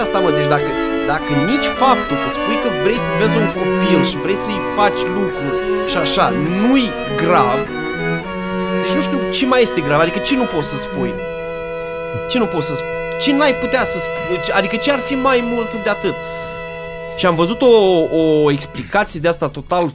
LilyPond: <<
  \new Staff \with { instrumentName = "violin" } { \time 4/4 \tempo 4 = 102 d''4 e''4 fis''4 e''4 | d''4 cis''8 d''16 e''16 cis''4 b'4~ | b'4 cis''2 dis''4~ | dis''8 e''8 fis''4 cis''2 |
dis''2. e''4~ | e''1~ | e''1~ | e''1 | }
  \new Staff \with { instrumentName = "violin" } { \time 4/4 a'2 d''4. cis''8~ | cis''8 b'4. ais'4 fis'4~ | fis'1 | gis'4 fis'8 gis'8 ais'2 |
b'1~ | b'1~ | b'1~ | b'1 | }
  \new Staff \with { instrumentName = "viola" } { \time 4/4 fis'4 e'4 d'8 cis'8 b8 cis'8 | d'8 fis'8 g'8 cis'8 fis'8 e'8 d'4~ | d'4 fis'4 cis'8 ais8 b4~ | b2 fis'2~ |
fis'2 gis'2~ | gis'1~ | gis'1~ | gis'1 | }
  \new Staff \with { instrumentName = "cello" } { \time 4/4 d'4 cis'4 b8 a8 gis8 ais8 | b4 e4 fis4 b,4~ | b,4 ais8 gis8 ais8 fis8 b8 ais8 | gis4 dis8 e8 fis2 |
b4. ais8 gis8 fis8 e4~ | e1~ | e1~ | e1 | }
>>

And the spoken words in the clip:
asta, mă, deci dacă, dacă nici faptul că spui că vrei să vezi un copil și vrei să-i faci lucruri și așa, nu-i grav, deci nu știu ce mai este grav, adică ce nu poți să spui? Ce nu poți să spui? Ce n-ai putea să spui? Adică ce ar fi mai mult de atât? Și am văzut o, o explicație de asta total